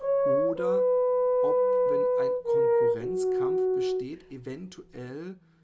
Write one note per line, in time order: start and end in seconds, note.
0.00 0.54 C#5
0.55 2.44 B4
2.44 2.99 A#4
3.00 4.08 F#4